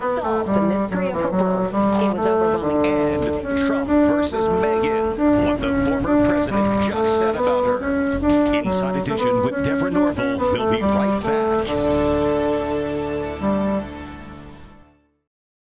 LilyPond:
\new Staff \with { instrumentName = "bassoon" } { \time 4/4 \tempo 4 = 139 b8 a8 g4 fis8 e8 fis4 | g4 a4 d2 | cis'4 d'4 a2 | d'4 cis'4 d'4 g4 |
a4 b4 cis'4 d'4 | fis4 a16 b8. cis'4 d'8 cis'8 | b8 a8 g4 a4 d4~ | d2. g4 | }